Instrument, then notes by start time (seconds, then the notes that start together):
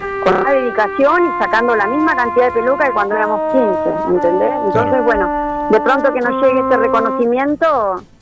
trombone
0.00 G4
1.04 F4
3.09 D#4
4.14 D4
6.22 C4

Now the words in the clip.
con más dedicación y sacando la misma cantidad de peluca que cuando éramos 15, ¿entendés? Entonces, bueno, de pronto que nos llegue este reconocimiento